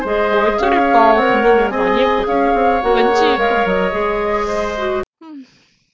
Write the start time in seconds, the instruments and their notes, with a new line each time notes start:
0.00 bassoon G#3, clarinet G#4, oboe C5
0.06 flute D#5
0.58 bassoon C#4, oboe C#5, flute F5
1.12 bassoon C4, clarinet A#4, flute F#5
1.42 bassoon A#3
1.68 bassoon C4, clarinet G#4, oboe D#5, flute G#5
2.27 bassoon C#4, oboe C#5, flute F5
2.53 bassoon C4
2.81 bassoon A#3, clarinet F#4, flute F#5
3.12 clarinet G#4
3.36 bassoon G#3, clarinet A#4, flute F5
3.65 bassoon F#3, flute D#5
3.92 bassoon G#3, clarinet G#4
4.47 oboe C5
4.77 clarinet F#4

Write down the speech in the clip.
뭘 틀을까 고민을 많이 했거든요. 왠지 또 음,